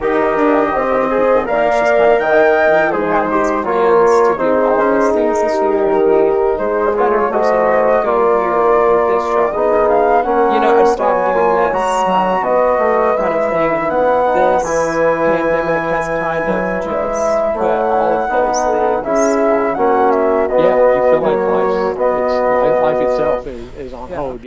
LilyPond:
<<
  \new Staff \with { instrumentName = "flute" } { \time 4/4 \tempo 4 = 82 dis''2 f''4 g''4 | c''4 cis''4 c''4 ais'4~ | ais'4 c''8 cis''8 dis''4 d''4~ | d''4 dis''8 f''8 fis''4 gis''4 |
ais''4 dis''4 e''4 fis''4 | gis''2. e''4 | fis''2 e''4 fis''8 e''8 | dis''4 cis''4 dis''2 | }
  \new Staff \with { instrumentName = "horn" } { \time 4/4 ais'4 c''4 d''4 dis''4 | dis'4 ais'4 gis'4. g'8~ | g'4 gis'4 c''4 ais'4~ | ais'4 gis'4 ais'4 cis''4~ |
cis''4 b'2.~ | b'1 | cis''4 b'8 a'8 gis'4 fis'4~ | fis'1 | }
  \new Staff \with { instrumentName = "trombone" } { \time 4/4 g'4. gis'8 ais'2 | gis'8 g'8 f'4 dis'2~ | dis'4. f'8 fis'4 f'4~ | f'4 dis'4 cis'4 fis'8 f'8 |
fis'2 e'4. dis'8 | e'1~ | e'4 dis'4 e'4 cis'4 | b4 fis4 b2 | }
  \new Staff \with { instrumentName = "bassoon" } { \time 4/4 dis'8 d'8 c'4 ais4 dis4 | gis4 ais4 c'8 cis'8 dis'4 | dis4 gis4 a4 ais4~ | ais4 b4 ais4 b8 ais8 |
gis8 fis8 b8 a8 gis8 e8 b4 | e2~ e8 fis8 gis4 | a4 b4 cis'4 ais4 | b4 ais4 b4 b,4 | }
>>